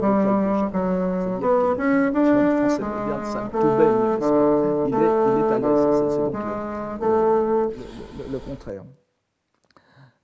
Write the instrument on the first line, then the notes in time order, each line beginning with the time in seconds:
bassoon
0.00 G3
0.72 F#3
1.40 B3
1.77 C#4
2.12 D4
2.79 G#3
3.52 A3
4.19 D3
4.91 A3
5.60 D3
6.32 G#3
6.99 A3